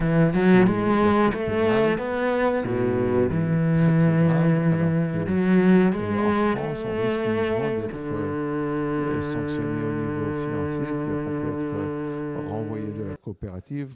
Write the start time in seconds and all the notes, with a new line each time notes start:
0.00 E3
0.33 F#3
0.66 G#3
1.33 A3
1.98 B3
2.66 B2
3.29 E3
5.26 F#3
5.92 G#3
6.57 A3
7.92 D3